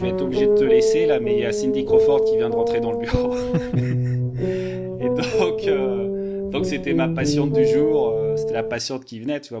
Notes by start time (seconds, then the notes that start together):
0.00 F#3
0.34 G#3
0.65 A3
1.22 G#3
1.88 A3
2.49 A#3
3.11 B3
3.73 B2
4.40 F#3
5.00 B3
5.31 A3
5.62 G3
6.58 F#3
6.87 E3
7.20 D3
7.51 A3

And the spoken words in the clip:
vais être obligé de te laisser là, mais il y a Cindy Crawford qui vient de rentrer dans le bureau. et donc, euh, donc c'était ma patiente du jour, euh, c'était la patiente qui venait, tu vois.